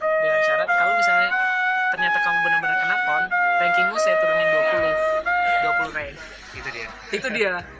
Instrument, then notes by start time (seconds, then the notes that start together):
trumpet
0.00 D#5
0.67 F5
1.29 F#5
1.96 G#5
2.62 F#5
3.30 F5
3.94 D#5
5.24 F5